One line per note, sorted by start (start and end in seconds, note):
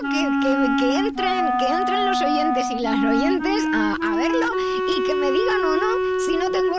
0.00 1.13 C#4
1.14 2.83 B3
2.83 3.38 C#4
3.38 3.94 D#4
3.97 4.49 E4
4.49 6.76 F#4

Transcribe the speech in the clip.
que, que, entren que entren los oyentes y las oyentes a, a, verlo y que me digan o no si no tengo